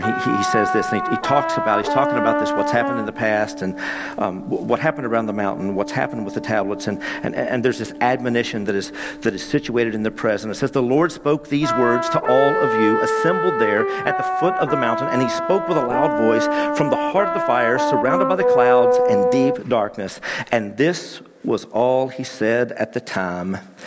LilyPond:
\new Staff \with { instrumentName = "trombone" } { \time 4/4 \tempo 4 = 98 fis'2 e'4 d'4~ | d'8 cis'8 d'2.~ | d'1~ | d'1~ |
d'2. e'4 | a'2~ a'8 g'8 fis'4 | e'2 d'2 | e'4 d'8 c'8 b2 | }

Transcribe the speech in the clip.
He, he says this, and he, he, talks about, he's talking about this, what's happened in the past, and um, what happened around the mountain, what's happened with the tablets, and, and, and there's this admonition that is, that is situated in the present. It says, The Lord spoke these words to all of you assembled there at the foot of the mountain, and he spoke with a loud voice from the heart of the fire, surrounded by the clouds and deep darkness. And this was all he said at the time,